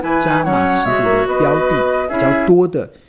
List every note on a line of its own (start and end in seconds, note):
0.00 0.43 E3
0.00 0.21 E4
0.00 0.44 B4
0.00 0.43 G#5
0.22 0.43 D#4
0.43 0.83 F#3
0.43 0.85 C#4
0.43 1.28 C#5
0.43 0.85 F#5
0.83 1.03 G#3
0.83 2.09 F#4
0.83 1.26 E5
1.03 1.24 A#3
1.26 2.09 B3
1.26 2.08 B4
1.26 2.08 D#5
2.08 2.51 C#4
2.08 2.50 E4
2.08 2.50 G#4
2.08 2.50 E5